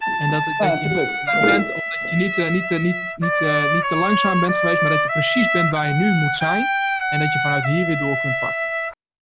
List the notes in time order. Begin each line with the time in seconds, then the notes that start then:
0.01 A5
0.64 F#5
1.26 F5
1.58 E5
3.21 D5
3.83 C#5
4.47 D5
5.08 E5
5.75 F#5
6.40 G5
7.00 F#5
7.63 E5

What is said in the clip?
En dat, ja, dat je bent, omdat je niet, niet, niet, niet, niet te langzaam bent geweest, maar dat je precies bent waar je nu moet zijn. En dat je vanuit hier weer door kunt pakken.